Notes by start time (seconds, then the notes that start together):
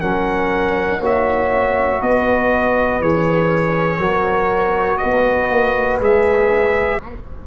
0.00 F#3 C#4 A#4 F#5
1.00 A#3 F#4 C#5 E5
2.00 B3 B4 D#5
3.00 E3 G#4 C#5
3.98 F#3 F#4 A#4
4.97 B4 D#5
5.03 B3
5.50 A#3
5.99 G#3 G#4 E5